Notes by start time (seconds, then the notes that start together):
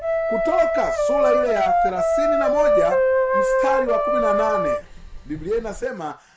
0.00 E5
0.96 D5
1.45 E5
1.66 F5
1.95 E5
2.43 D5
2.90 C5
3.86 D5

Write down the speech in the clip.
Kutoka sura ile ya thelathini na moja mstari wa kumi na nane. Biblia inasema